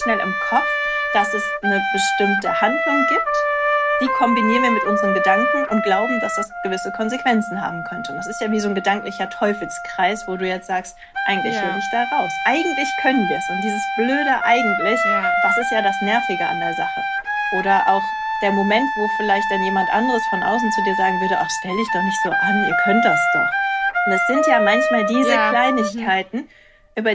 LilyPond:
\new Staff \with { instrumentName = "trumpet" } { \time 4/4 \tempo 4 = 74 d''2 g''4 e''4 | d''4 c''4 d''4 e''4 | f''1~ | f''4.~ f''16 g''2~ g''16~ |
g''4.~ g''16 f''8 e''8 f''8 g''8.~ | g''4~ g''16 gis''8 a''2~ a''16~ | a''2~ a''8. c'''16 a''8 g''8 | f''4 g''8 f''8 dis''4 d''4 | }